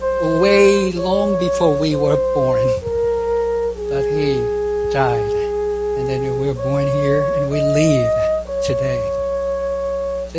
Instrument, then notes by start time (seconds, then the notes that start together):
horn
0.00 C5
0.96 C#5
1.90 C5
2.82 A#4
3.75 G#4
6.56 C#5
7.50 D#5
8.45 C#5